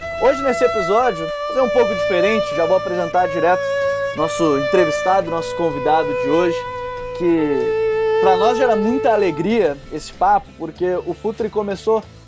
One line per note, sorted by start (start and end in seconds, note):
0.00 1.03 E5
1.03 3.13 D5
3.14 4.16 C#5
4.16 5.22 D5
5.25 7.35 B4
7.35 9.46 A4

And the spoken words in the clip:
Hoje nesse episódio, fazer um pouco diferente, já vou apresentar direto nosso entrevistado, nosso convidado de hoje, que para nós gera muita alegria esse papo, porque o Futre começou